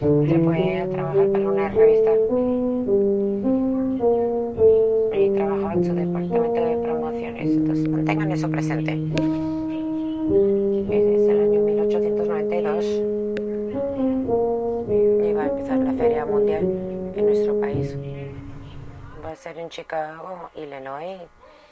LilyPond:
\new Staff \with { instrumentName = "tuba" } { \time 4/4 \tempo 4 = 105 d8 e8 fis4 g4 a4 | b4 g4 c'4 ais4 | a4 g4 f4 ais4~ | ais4 dis2. |
dis'2 g4 gis4~ | gis1 | cis'8 c'8 ais4 gis4 cis'8 c'8 | ais8 gis8 fis4 gis4 cis4 | }